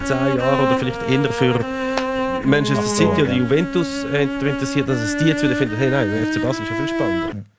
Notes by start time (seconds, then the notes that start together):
0.00 C#4
0.40 C4
0.80 A#3
1.61 C4
2.44 G#3
3.27 C#4
4.88 D4
5.67 D#4
6.48 E4